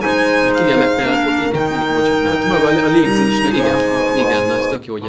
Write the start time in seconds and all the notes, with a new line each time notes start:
0.00 G#3 D#4 C5 G#5
0.53 F5
1.01 A#3 D4 A#4
1.52 D#3 D#4 G5
2.53 D#4
3.02 G3 A#5
3.50 G#3 C5 G#5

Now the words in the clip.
Hát igen, meg például, igen, igen bocsánat, nem. Tehát maga a légzésnek igen, a, a, igen, a, na ez a, tök jó, hogy